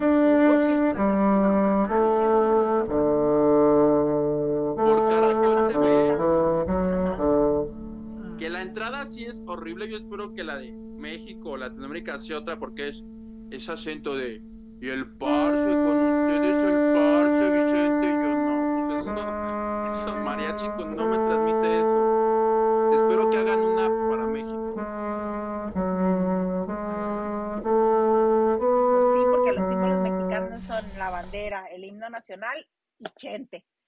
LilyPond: \new Staff \with { instrumentName = "bassoon" } { \time 4/4 \tempo 4 = 63 d'4 g4 a4 d4~ | d4 a4 d8 e8 fis8 d8 | a1~ | a1 |
d'1 | gis2 a2~ | a2 gis4 fis4 | gis4 a4 b4 fis4 | }